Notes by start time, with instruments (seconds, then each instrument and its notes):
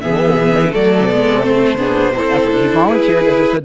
0.00 cello E3, viola B3, violin G#4 E5
0.69 viola A3, violin A4 D5
0.75 cello F#3
1.08 cello G#3, viola B3
1.40 cello A3, viola C4, violin C5
1.77 cello B3, viola D4, violin G#4
2.16 cello C4, viola E4, violin A4
2.51 cello D4
2.86 cello E4, violin G#4 B4